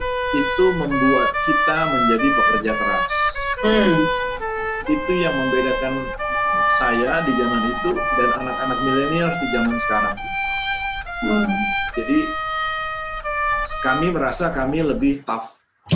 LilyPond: \new Staff \with { instrumentName = "oboe" } { \time 4/4 \tempo 4 = 136 b'2 cis''4 d''4 | e''4 d''4 cis''4 d''8 cis''8 | b'2 a'4 c''4~ | c''2 d''2 |
dis''2 d''4 dis''4~ | dis''4 f''4 d''4 g''4~ | g''4 f''4 g''4 dis''4~ | dis''2 d''4 dis''4 | }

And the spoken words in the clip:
itu membuat kita menjadi pekerja keras. Hmm. Itu yang membedakan saya di zaman itu dan anak-anak milenial di zaman sekarang. Hmm. Jadi kami merasa kami lebih tough,